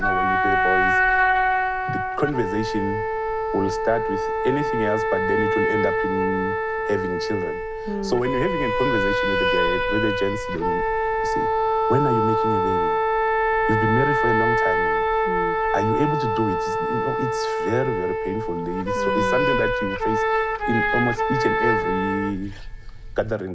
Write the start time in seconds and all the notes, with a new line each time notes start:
0.00 F#4
2.32 A4
8.22 B4
10.60 A4
18.86 B4
19.99 A4
20.59 G#4
21.17 A4